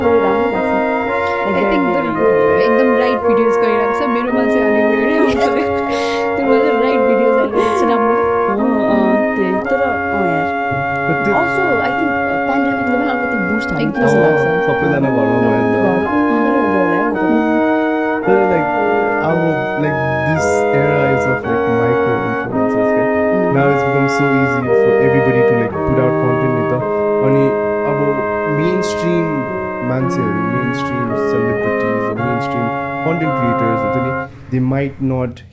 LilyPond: <<
  \new Staff \with { instrumentName = "trumpet" } { \time 4/4 \tempo 4 = 56 f''2 dis''4 cis''4 | dis''4 f''2 cis''4 | dis''4 f''2.~ | f''4 g''4 gis''2 |
fis''4 f''4 fis''8 gis''8 f''4 | fis''4 dis''4 f''4 dis''4 | cis''4 c''2. | cis''4 dis''4 f''2 | }
  \new Staff \with { instrumentName = "horn" } { \time 4/4 ais'2 c''4 ais'4 | gis'4. ais'8 c''4 ais'4 | gis'1~ | gis'4 ais'4 gis'4 ais'4~ |
ais'2. b'4 | ais'4 gis'2 ais'4 | g'4 gis'2.~ | gis'1 | }
  \new Staff \with { instrumentName = "trombone" } { \time 4/4 cis'8 dis'8 f'2. | dis'4 cis'4 c'4 f'4 | dis'4 cis'2.~ | cis'2 dis'4 f'4 |
dis'4 d'4 dis'2 | cis'4 dis'4 cis'4 ais4 | dis'1 | cis'4. c'8 cis'4 c'4 | }
  \new Staff \with { instrumentName = "tuba" } { \time 4/4 ais8 c'8 cis'4 a4 ais4 | c'4 cis'4 a4 ais4 | c'4 cis'4 cis4 cis'4 | b4 ais4 c'4 d'4 |
dis'4 ais8 gis8 fis4 gis4 | ais4 c'4 cis'4 g4 | dis4 gis2~ gis8 fis8 | f8 cis8 gis4 cis2 | }
>>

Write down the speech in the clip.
वे राम्रै लाग्छ। लाइक एकदम राइट भिडियोज गइरहेको छ। मेरोमा चाहिँ अलिक वेयर्डै आउँछ। त्योमा चाहिँ राइट भिडियोज आइरहेको छ राम्रो। हो अँ, त्यही। तर अँ यार। अल्सो आई थिङ्क पेन्डेमिकले पनि अलिकति बुस्ट हाल्यो। कि जस्तो लाग्छ? सबैजना घरमा भयो नि त्यो त। घरमा पागलै हुन्थ्यो होला न त त। तर like uh, our like this era is of like micro influencers okay? now it's become so easy for everybody to like put out content नि त। अनि अब मेन स्ट्रिम मान्छेहरू mainstream celebrities mainstream content creators हुन्छ नि they might not